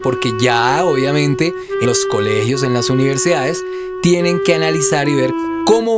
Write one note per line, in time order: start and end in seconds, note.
0.00 1.66 F#4
1.67 2.48 G4
2.48 4.15 F#4
4.17 5.00 G4
5.00 5.83 E4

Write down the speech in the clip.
porque ya obviamente en los colegios, en las universidades, tienen que analizar y ver cómo